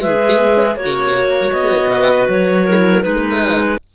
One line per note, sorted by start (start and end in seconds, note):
0.00 0.76 G#3
0.00 0.78 G#4
0.00 0.76 B4
0.00 0.76 E5
0.76 1.52 A#3
0.76 2.68 F#4
0.76 1.90 C#5
0.76 1.52 C#5
1.52 2.28 B3
1.52 2.28 D#5
1.90 2.65 B4
2.28 3.04 F#3
2.28 3.02 C#5
2.65 3.01 E4
2.65 3.03 A#4
3.01 3.78 G#3
3.01 3.77 D#4
3.01 3.78 B4